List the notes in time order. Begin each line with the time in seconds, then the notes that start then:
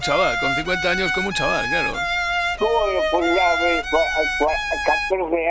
0.00 F5
0.65 F#5
1.30 G#5
1.93 F5
2.58 D#5
3.21 F5
3.83 F#5
4.48 G#5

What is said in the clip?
chaval, con 50 años como un chaval, claro. Tuve, pues ya cua- cua- 14